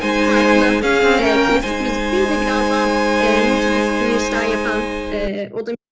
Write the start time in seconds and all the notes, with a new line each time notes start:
0.00 G#3 D#4 C5 G#5
0.81 C#4 G#4 F5
1.02 C4
1.19 A#3 A#4 G5
1.61 G#3 D#4 C5 G#5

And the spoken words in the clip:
farklı e, klasik müzik değil de biraz daha e, multidisipliner işler yapan e, oda